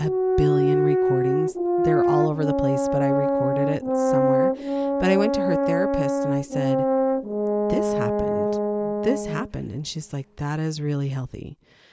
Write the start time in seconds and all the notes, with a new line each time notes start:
0.00 F#4
1.55 F4
2.31 C#4
3.80 C4
4.57 C#4
6.49 C4
7.23 G#3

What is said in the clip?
billion recordings. They're all over the place, but I recorded it somewhere. But I went to her therapist and I said, "This happened. This happened." And she's like, "That is really healthy.